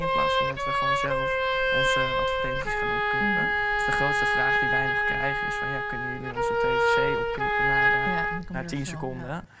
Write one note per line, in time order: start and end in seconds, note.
0.00 0.53 C5
0.56 1.09 C#5
1.09 2.65 C5
2.65 6.33 G#4
6.35 7.38 A#4
7.38 8.44 G#4